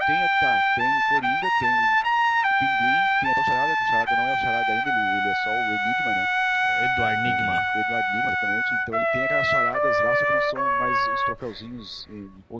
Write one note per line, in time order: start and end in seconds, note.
0.00 0.79 G5
0.79 1.20 A5
1.22 1.42 G5
1.42 1.63 A#5
1.63 2.03 A5
2.03 2.44 A#5
2.44 3.24 G5
3.24 4.05 A5
4.06 4.85 G5
4.85 8.90 F#5
8.92 9.73 E5
9.73 10.54 D5
10.56 11.37 C#5